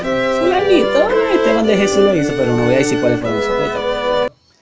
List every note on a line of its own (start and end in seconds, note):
0.00 0.55 C4
0.00 0.82 G4
0.00 0.54 C5
0.00 0.53 E5
0.53 1.09 G3
0.53 1.08 B4
0.53 1.06 D5
0.83 1.10 F4
1.08 1.63 A3
1.08 1.61 E4
1.08 1.62 A4
1.08 1.62 C5
1.61 1.91 B3
1.61 3.22 D4
1.61 2.14 G4
1.61 2.15 D5
1.91 2.16 C4
2.14 3.23 D4
2.14 3.21 A4
2.14 3.22 F#5
3.22 4.28 G#3
3.22 4.28 B3
3.22 4.28 B4
3.22 3.76 E5
3.76 4.28 D5